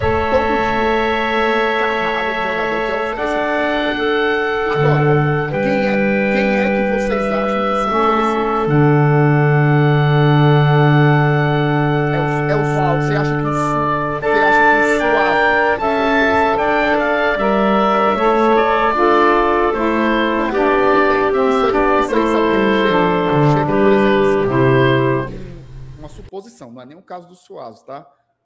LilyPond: <<
  \new Staff \with { instrumentName = "oboe" } { \time 4/4 \tempo 4 = 76 e''1 | fis''2. g''4~ | g''4 e''2 fis''4~ | fis''1~ |
fis''4 d''4 a''4 g''4 | a''4 g''8 f''8 e''4. d''8~ | d''4 c''4 d''4 e''8 d''8 | c''2 b'4 c''4 | }
  \new Staff \with { instrumentName = "clarinet" } { \time 4/4 cis''1 | d''4 a'2 b'4~ | b'2 a'2~ | a'1~ |
a'2 d''2 | e''4 d''2 cis''4 | a'2 g'2 | a'2 g'2 | }
  \new Staff \with { instrumentName = "saxophone" } { \time 4/4 a'1~ | a'4 d'2.~ | d'2 cis'4 d'4~ | d'1~ |
d'2 a'4 ais'4 | a'2 ais'4 a'4 | f'4 e'4 d'4 c'8 d'8 | e'4 d'2 e'4 | }
  \new Staff \with { instrumentName = "double bass" } { \time 4/4 a1 | d'2 d4 g4~ | g2 a4 d4~ | d1~ |
d2 d'2 | cis'4 d'4 g4 a4 | d'4 a4 b4 c'8 b8 | a8 g8 f8 d8 g4 c4 | }
>>